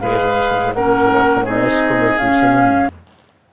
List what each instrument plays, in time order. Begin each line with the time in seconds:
0.00 bassoon G#3, clarinet G#4, oboe B4, flute F5
0.73 bassoon A#3, clarinet C#4, oboe A#4, flute F#5
1.44 bassoon C4, clarinet D#4, oboe G#4, flute D#5
2.18 bassoon C#4, clarinet C#4, flute F5